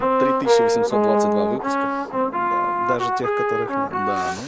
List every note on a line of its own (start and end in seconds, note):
0.00 0.44 C4
0.44 0.90 A#3
0.90 1.59 G#3
1.62 2.08 C#4
2.11 2.32 C4
2.32 2.99 F4
2.99 3.22 F#4
3.23 3.67 G#4
3.67 3.90 C#4
3.91 4.37 F#4